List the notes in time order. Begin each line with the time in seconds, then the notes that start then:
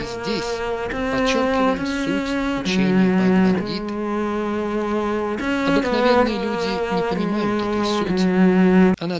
0.00 A#3
0.92 C4
1.77 C#4
2.65 F#3
3.59 G#3
5.39 C#4
5.82 B3
6.26 A#3
7.16 G#3
8.08 F#3